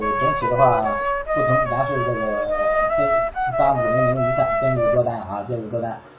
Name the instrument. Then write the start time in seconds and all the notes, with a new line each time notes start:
flute
0.00 C#5
0.41 B4
0.83 C#5
1.26 D#5
1.65 C#5
2.48 D#5
2.89 E5
3.33 F#5
3.51 E5
3.74 D#5
4.15 E5
4.76 D5